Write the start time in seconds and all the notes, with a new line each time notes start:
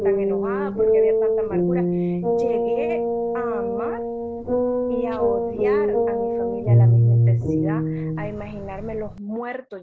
0.00 G3
0.76 A3
1.51 F3
2.22 A#3
4.47 B3
5.18 A#3
5.57 G#3
5.92 A#3
6.65 A#2
7.44 D#3